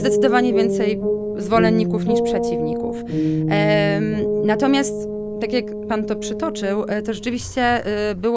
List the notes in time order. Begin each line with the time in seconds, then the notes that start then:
0.00 G#3
0.49 G3
1.00 G#3
1.55 F3
2.05 A#3
3.08 D#3
4.11 G#3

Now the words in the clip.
zdecydowanie więcej zwolenników niż przeciwników. Natomiast tak jak pan to przytoczył, e, to rzeczywiście e, był